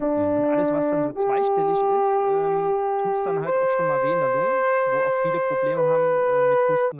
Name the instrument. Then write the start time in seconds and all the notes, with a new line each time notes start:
horn
0.00 D4
1.15 G4
3.45 C5
5.75 B4